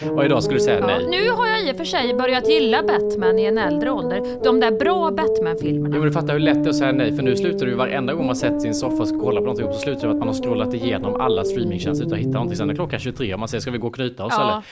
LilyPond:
\new Staff \with { instrumentName = "tuba" } { \time 4/4 \tempo 4 = 150 dis4 gis4 b4 fis4~ | fis4 b4 a4 gis4 | a4 d'4 b4 a4 | g4 a4 d2 |
d'2 g2~ | g8 c'8 d'4 dis'4 gis4 | cis'4 d'8 c'8 b4 c'8 b8 | a8 g8 f8 d8 e8 c8 f8 d8 | }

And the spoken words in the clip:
Och idag skulle du säga Ja, nej. nu har jag i och för sig börjat gilla Batman i en äldre ålder. De där bra Batman-filmerna. Jo men du fattar hur lätt det är att säga nej, för nu slutar det ju varenda gång man sätter en soffa och ska kolla på någonting, så slutar det med att man har scrollat igenom alla streamingtjänster utan att hitta någonting. Sen är klockan 23 och man säger ska vi gå och knyta oss Ja, eller?